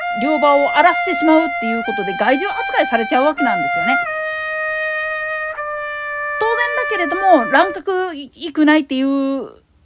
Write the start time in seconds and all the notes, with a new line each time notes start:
0.00 F5
1.84 G5
3.36 F5
4.05 D#5
5.56 D5